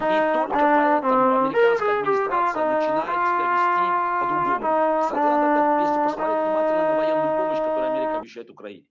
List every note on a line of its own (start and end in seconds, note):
0.00 0.48 D#4
0.53 1.02 D4
1.02 1.53 C4
1.53 1.79 A#4
1.79 2.04 G#4
2.04 2.30 G4
2.31 2.54 F4
2.54 3.06 D#4
3.07 4.60 F4
4.61 5.12 D#4
5.14 6.17 D4
6.18 8.23 D#4